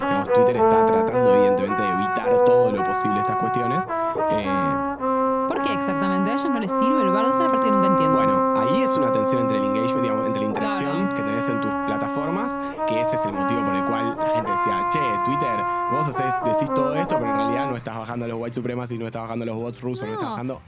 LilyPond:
\new Staff \with { instrumentName = "trombone" } { \time 4/4 \tempo 4 = 108 cis'8 b8 a4 b4 fis'4 | b4 fis'2 e'8 dis'8 | cis'4 c'4 cis'2 | c'1~ |
c'2. cis'4~ | cis'2. dis'4 | cis'4. dis'8 f'2~ | f'4 fis'8 dis'8 c'8 cis'16 dis'16 cis'4 | }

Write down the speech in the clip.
Twitter está tratando, evidentemente, de evitar todo lo posible estas cuestiones. Eh, ¿Por qué exactamente? ¿A ellos no les sirve el bardo? Esa es la parte que nunca entiendo. bueno, ahí es una tensión entre el engagement, digamos, entre la interacción Claro. que tenés en tus plataformas, que ese es el motivo por el cual la gente decía, che, Twitter, vos haces, decís todo esto, pero en realidad no estás bajando los white supremacy, no estás bajando los bots rusos, no, estás bajando.